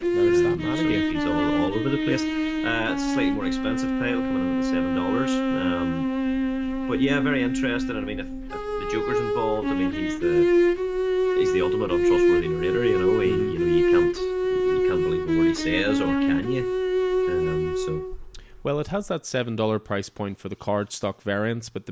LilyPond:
\new Staff \with { instrumentName = "viola" } { \time 4/4 \tempo 4 = 106 f'4 dis'4 d'4 dis'4~ | dis'4 cis'4 c'2~ | c'1~ | c'2. gis'4~ |
gis'4 cis'8 dis'8 f'4 fis'4~ | fis'4 f'4 fis'2 | f'4 fis'2 e'8 dis'8 | cis'4 fis'2. | }